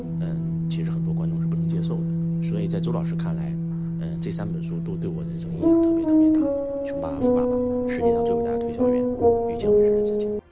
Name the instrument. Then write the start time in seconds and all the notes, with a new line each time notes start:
tuba
0.00 E3
5.61 E4
6.02 D#4
6.39 C#4
7.20 B3
8.00 A#3
8.78 B3
9.20 A#3
9.61 G#3